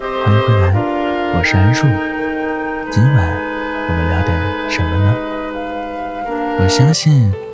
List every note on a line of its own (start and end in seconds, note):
0.00 0.72 C4
0.00 0.71 G4
0.00 0.73 C5
0.00 0.71 D#5
0.71 1.43 D4
0.71 1.43 F4
0.71 2.85 A#4
0.71 1.42 F5
1.42 2.14 D#4
1.42 6.25 D#4
1.42 2.85 G5
2.16 2.86 D#3
2.85 6.25 G#3
2.85 6.24 B4
2.85 4.98 G#5
4.98 5.51 D#5
5.53 6.93 F5
6.24 6.93 A#3
6.24 6.93 D4
6.24 6.93 A#4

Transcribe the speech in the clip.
欢迎回来，我是安树。今晚我们聊点什么呢？我相信